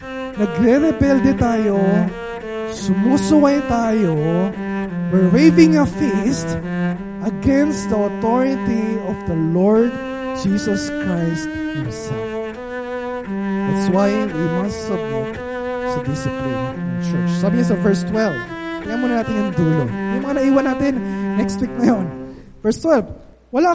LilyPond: \new Staff \with { instrumentName = "cello" } { \time 4/4 \tempo 4 = 86 c'8 ais8 a8 g8 a8 f8 ais8 a8 | g4 c'8 ais8 a8 g8 f4~ | f8 g8 e8 f8 g2~ | g2 c'4 d'4 |
dis'4 a4 b4 g4 | c'8 b8 a4 b4 c'4 | f2 f'8 e'8 d'8 c'8 | b8 g8 c'4 g4 c4 | }